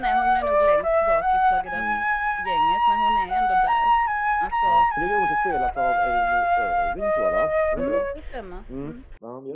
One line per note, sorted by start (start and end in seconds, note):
0.00 0.41 F#5
0.41 0.82 D5
0.82 1.21 E5
1.21 1.62 F#5
1.65 2.44 G#5
2.44 3.26 A#5
3.28 3.66 F#5
3.66 4.07 A#5
4.07 4.47 G#5
4.50 4.91 A#5
4.91 5.51 G#5
5.51 5.71 F#5
5.75 6.97 F5
6.97 7.76 D#5
7.76 8.17 C#5